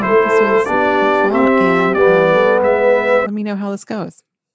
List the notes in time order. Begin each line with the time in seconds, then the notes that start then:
0.00 A3 E4 A4 C5
0.65 B3 D4 G4 D5
1.30 C4 E5
1.93 G3 B3 D5
2.32 A4
2.61 G#3 B4 E5